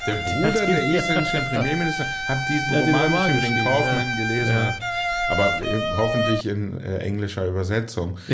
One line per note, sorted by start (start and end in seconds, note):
0.00 1.60 F5
1.60 4.80 G5
4.80 5.60 F5
5.63 6.41 D#5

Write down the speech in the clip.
Der Bruder der isländischen Premierminister hat diesen hat den Roman, Roman geschrieben, den geschrieben, Kaufman ja. gelesen Ja. hat. Aber äh, hoffentlich in äh, englischer Übersetzung.